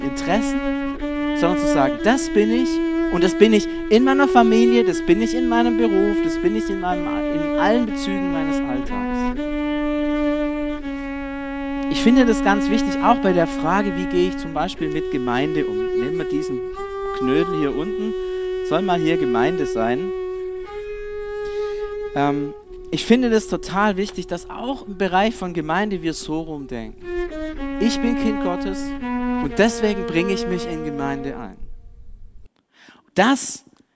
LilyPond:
\new Staff \with { instrumentName = "viola" } { \time 4/4 \tempo 4 = 61 cis'4 d'4 e'2 | fis'4 e'2 d'4 | cis'4 b8 d'4. cis'4~ | cis'2. fis'4~ |
fis'4 g'4 fis'2~ | fis'4 gis'2 fis'4~ | fis'2.~ fis'8 f'16 dis'16 | cis'4. b8 ais2 | }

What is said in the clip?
Interessen, sondern zu sagen, das bin ich und das bin ich in meiner Familie, das bin ich in meinem Beruf, das bin ich in, meinem, in allen Bezügen meines Alltags. Ich finde das ganz wichtig, auch bei der Frage, wie gehe ich zum Beispiel mit Gemeinde um. Nehmen wir diesen Knödel hier unten, soll mal hier Gemeinde sein. Ähm, ich finde das total wichtig, dass auch im Bereich von Gemeinde wir so rumdenken. Ich bin Kind Gottes und deswegen bringe ich mich in Gemeinde ein. Das